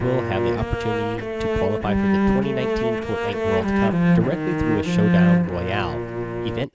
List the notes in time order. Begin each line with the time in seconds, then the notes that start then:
0.00 A#2
0.58 A#3
1.20 A3
1.84 G3
2.42 A3
3.02 A#3
3.33 A3
3.63 G3
3.91 F3
4.27 D#3
4.85 F3
5.46 A#2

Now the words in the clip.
will have the opportunity to qualify for the 2019 Fortnite World Cup directly through a Showdown Royale event